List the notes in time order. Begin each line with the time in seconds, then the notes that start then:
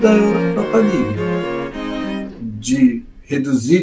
0.00 F#3 A#3 C#4 A#4
0.28 F3
0.56 D#3 F#4 C5
1.14 F3 G#3 F4 C#5
1.42 C#3 A#3
1.71 G#3 C4 D#4 D#5
2.02 G3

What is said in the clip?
da Europa League. De reduzir